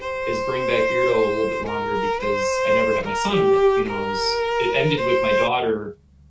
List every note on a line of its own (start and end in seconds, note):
0.00 1.65 C5
1.66 2.20 A#4
2.20 3.03 C5
3.04 3.31 A#4
3.31 3.86 G4
3.88 4.97 A#4
4.97 5.48 C5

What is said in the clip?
is bring back Beardo a little bit longer because I never had my son in it. You know, it was it ended with my daughter,